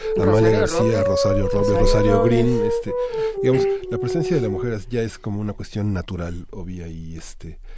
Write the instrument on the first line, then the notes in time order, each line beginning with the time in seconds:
horn
0.00 A4
0.69 B4
0.92 C#5
1.39 B4
2.36 A#4
2.86 B4
3.09 A4
3.33 G4
3.80 F#4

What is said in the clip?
Amalia García, Rosario Robles, Rosario, Green, este, digamos, la presencia de la mujer ya es como una cuestión natural, obvia y este